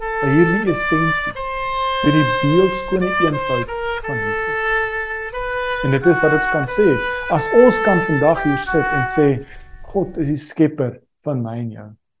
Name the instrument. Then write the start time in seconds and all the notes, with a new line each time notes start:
oboe
0.00 A4
0.66 D5
1.35 C5
3.00 D5
3.32 C5
3.67 A#4
4.03 A4
5.32 B4
6.02 F#4
6.67 B4
7.35 A4
8.34 G4
8.65 F#4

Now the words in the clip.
by hierdie essensie, by die beeldskone eenvoud van Jesus. En dit is wat ons kan sê, as ons kan vandag hier sit en sê God is die skepper van my en jou,